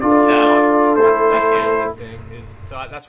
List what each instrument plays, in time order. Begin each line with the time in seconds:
0.00 tuba D4, trombone F4, horn A4, trumpet D5
0.95 tuba A3, trombone E4, trumpet C5